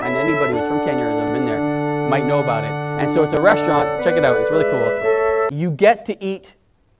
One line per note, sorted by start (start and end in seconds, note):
0.00 0.51 C#4
0.00 0.51 E4
0.00 3.48 A4
0.00 0.52 E5
0.51 3.46 D4
0.51 1.54 D4
0.51 4.51 F#5
1.54 2.95 D3
2.96 3.73 D4
3.47 3.98 A4
3.47 5.01 D5
3.73 3.98 C#4
3.98 4.23 B3
3.98 5.01 B4
4.24 4.49 A3
4.49 5.00 G#3
4.49 5.49 E5
5.01 5.49 A3
5.01 5.49 A4
5.01 5.49 C#5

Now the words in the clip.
And anybody who's from Kenya or has ever been there might know about it. And so it's a restaurant. Check it out, it's really cool. You get to eat